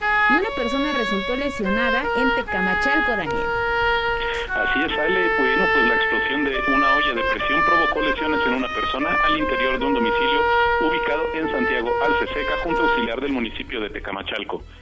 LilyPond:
\new Staff \with { instrumentName = "oboe" } { \time 4/4 \tempo 4 = 147 gis'4 cis''2. | c''4 ais'4 gis'2 | ais'2. fis'4 | a'1 |
d''4. c''8 d''4. c''8 | ais'4 dis''4 d''4 c''4 | ais'1 | a'4 ais'4 c''4 ais'4 | }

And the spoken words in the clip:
y una persona resultó lesionada en Tecamachalco, Daniel. Así es, Ale. Bueno, pues la explosión de una olla de presión provocó lesiones en una persona al interior de un domicilio ubicado en Santiago Alceseca, junto auxiliar del municipio de Tecamachalco.